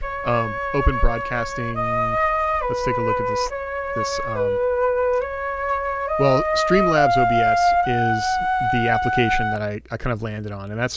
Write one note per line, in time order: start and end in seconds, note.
0.01 1.74 C#5
1.74 2.61 D#5
2.61 3.48 B4
3.49 4.35 C#5
4.35 5.21 B4
5.21 6.08 C#5
6.08 6.95 D#5
6.95 7.82 F5
7.82 9.56 F#5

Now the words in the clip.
Um, open broadcasting. Let's take a look at this this um, well, Streamlabs OBS is the application that I, I kind of landed on, and that's